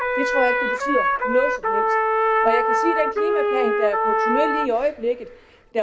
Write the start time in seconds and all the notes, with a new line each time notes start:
0.00 B4
0.79 C#5
1.20 B4
1.63 A4
3.16 G#4
3.91 A4